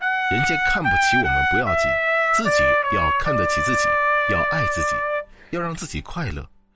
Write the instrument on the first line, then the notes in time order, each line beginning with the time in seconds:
trumpet
0.00 F#5
0.83 G5
1.24 F#5
1.65 E5
2.44 D5
2.83 C#5
3.24 D5